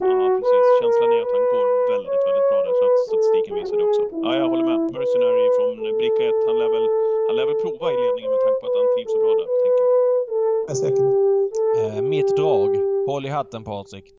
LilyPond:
\new Staff \with { instrumentName = "horn" } { \time 4/4 \tempo 4 = 146 fis'4 b'4 ais'4 b'4~ | b'4 cis''4. b'4 a'8~ | a'8 gis'16 fis'16 gis'4 e'2 | b'2 a'2~ |
a'2. b'4 | c''4 b'4 a'4 b'4~ | b'4 a'4 g'2 | a'4 g'2. | }